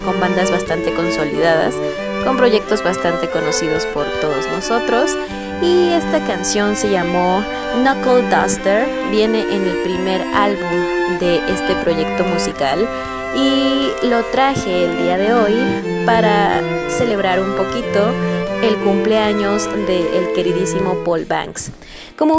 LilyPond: <<
  \new Staff \with { instrumentName = "violin" } { \time 4/4 \tempo 4 = 91 d''4 cis''4 d''2 | e''4 fis''4 g''8 a''4. | g''1~ | g''2 ais''2 |
a''4 g''4 f''4 e''4~ | e''2 f''4 g''4 | a''4 f''4 e''4 d''4~ | d''4 e''4 c''4 b'4 | }
  \new Staff \with { instrumentName = "violin" } { \time 4/4 ais'4 a'2 b'4 | c''2 d''8 e''8 d''4 | b'2 c''4 d''4 | b'4 c''4 ais'4 c''4~ |
c''4 d''4 b'4 c''4~ | c''2. ais'4 | a'4 b'4 c''2 | b'8 a'8 b'4. a'4 gis'8 | }
  \new Staff \with { instrumentName = "viola" } { \time 4/4 g'8 fis'8 e'4 fis'4 g'4~ | g'4 a'4 g'4 fis'4 | d'2 dis'4 d'4~ | d'4 dis'4 f'4 c'4 |
f'4 d'4 g'2~ | g'2 c'4 d'8 e'8 | f'2 g'4 a'4 | g'8 f'8 e'2. | }
  \new Staff \with { instrumentName = "cello" } { \time 4/4 g4 a4 d4 g4 | c'4 b8 a8 b8 c'8 d'4 | g2 c'4 b4 | g4 c'4 d'4 e'4 |
f'4 b4 g4 c'4~ | c'4 ais4 a4 g4 | f4 e8 d8 c4 f4 | g4 gis4 a4 e4 | }
>>